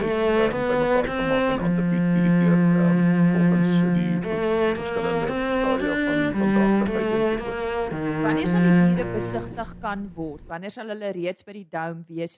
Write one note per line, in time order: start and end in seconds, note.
0.00 0.51 A3
0.51 1.04 B3
1.06 1.59 C4
1.59 4.22 F3
4.23 4.75 A3
4.75 5.28 A#3
5.28 5.79 C4
5.79 6.32 D4
6.33 6.86 G3
6.87 7.38 A3
7.38 7.91 A#3
7.91 8.43 D#3
8.43 8.96 F3
8.98 9.50 A#2